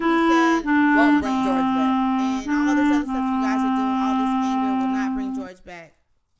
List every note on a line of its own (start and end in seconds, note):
0.00 0.61 E4
0.63 1.21 D4
1.21 2.43 C4
2.44 3.04 D4
3.04 5.47 C4